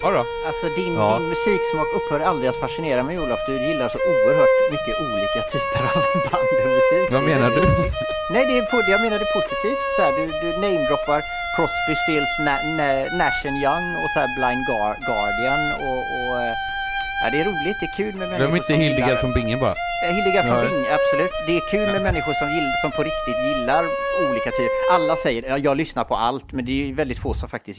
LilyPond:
\new Staff \with { instrumentName = "violin" } { \time 4/4 \tempo 4 = 76 ais'1 | dis''4 c''4 dis''4 cis''4 | c''4 cis''4 dis''4 f''8 dis''8 | cis''4 dis''4 f''2~ |
f''8 fis''8 gis''2 f''4 | g''2. dis''4~ | dis''4 f''4 cis''4 dis''4 | f''4 dis''4 cis''4 c''4 | }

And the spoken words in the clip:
Ja, då. Alltså din, Ja. din musiksmak upphör aldrig att fascinera mig Olof. Du gillar så oerhört mycket olika typer av band och musik. Vad menar du? roligt. Nej, det är på, jag menar det positivt. Så här, du, du namedroppar Crosby, Stills, Na, Na, Nash Young och så här Blind Guar, Guardian och, och eh, ja, det är roligt. Det är kul med människor Glöm inte som Hildegard gillar- från Bingen bara. Eh, Hildegard från Nej. Bing, absolut. Det är kul med människor som, gill, som på riktigt gillar olika typer. Alla säger ja, jag lyssnar på allt, men det är ju väldigt få som faktiskt